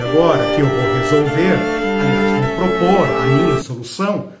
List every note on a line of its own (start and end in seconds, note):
0.00 1.22 A#3
0.00 2.43 D4
0.00 1.24 G4
0.00 0.60 D5
0.62 1.23 E5
1.24 1.83 A3
1.24 3.04 A4
1.24 2.41 F5
1.83 2.43 G3
2.41 3.62 A3
2.41 3.62 C#4
2.41 3.61 E5
3.06 3.62 G4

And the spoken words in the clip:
agora, que eu vou resolver, aliás, vou propor a minha solução,